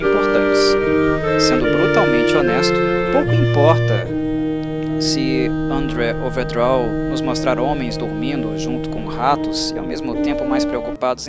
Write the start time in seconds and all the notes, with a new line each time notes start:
0.00 G3 D4 G4 A#4
0.80 D#3 D#4
1.21 A4 C5
1.59 D3 F4 A#4 D5
2.02 D#3
2.41 F3 A4 C5
3.24 A#2 A#4 D5
4.04 D#3 D#4 G5
9.30 D#4
10.13 D4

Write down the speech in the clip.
importantes. Sendo brutalmente honesto, pouco importa se André Overdraw nos mostrar homens dormindo junto com ratos e ao mesmo tempo mais preocupados